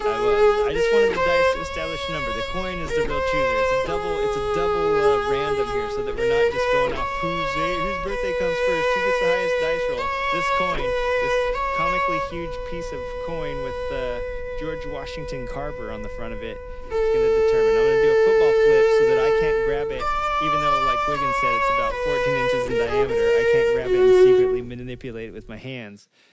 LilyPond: \new Staff \with { instrumentName = "viola" } { \time 4/4 \tempo 4 = 78 gis'4 ais'8 c''8 cis''4.~ cis''16 ais'16 | c''4 gis'2. | ais'8 b'8 cis''4. b'4.~ | b'4 cis''4 b'4 cis''4 |
b'1~ | b'2 a'2~ | a'2 d''4. cis''8~ | cis''8 b'4 ais'16 gis'16 ais'4 fis'4 | }